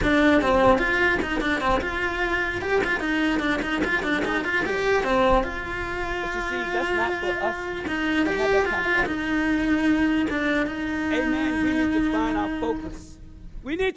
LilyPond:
\new Staff \with { instrumentName = "cello" } { \time 4/4 \tempo 4 = 149 d'4 c'4 f'4 dis'8 d'8 | c'8 f'2 g'8 f'8 dis'8~ | dis'8 d'8 dis'8 f'8 d'8 dis'8 f'8 g'8~ | g'8 c'4 f'2~ f'8~ |
f'2.~ f'8 dis'8~ | dis'8 g'4 f'4 dis'4.~ | dis'4. d'4 dis'4.~ | dis'1 | }